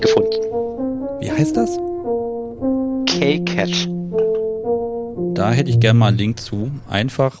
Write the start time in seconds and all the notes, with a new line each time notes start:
0.00 A3
0.51 A#3
0.77 C4
1.00 C#4
1.28 D#4
1.54 F4
2.04 A#3
2.61 C4
3.10 F3
4.12 A3
4.64 A#3
5.16 F3
5.68 A#2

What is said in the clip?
gefunden. Wie heißt das? K-Cat. Da hätte ich gerne mal einen Link zu. Einfach,